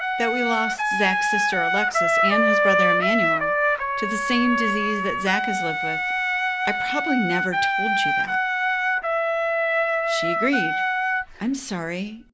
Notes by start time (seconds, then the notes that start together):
0.00 F#5
0.78 G#5
1.52 F#5
1.94 E5
2.30 D5
3.01 E5
3.39 D5
3.78 C#5
5.26 F#5
7.51 G5
8.27 F#5
9.02 E5
10.51 F#5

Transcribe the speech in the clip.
that we lost Zach's sister Alexis and his brother Emmanuel to the same disease that Zach has lived with. I probably never told you that. She agreed. I'm sorry.